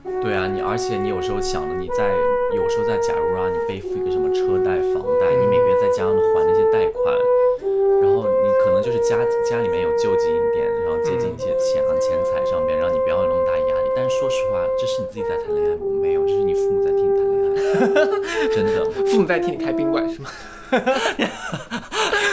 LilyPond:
\new Staff \with { instrumentName = "horn" } { \time 4/4 \tempo 4 = 95 fis'2. b'4 | ais'2 fis'2 | b'4. a'4. b'4 | g'4 c''4 ais'2~ |
ais'2 c''2~ | c''1 | ais'8 gis'8 g'2.~ | g'4 a'4 g'8 f'8 e'4 | }